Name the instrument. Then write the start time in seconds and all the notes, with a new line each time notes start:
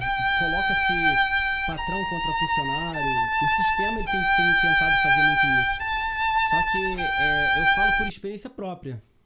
violin
0.00 G5
1.77 A#5
2.93 A5
4.06 G5
5.79 A5
6.97 G5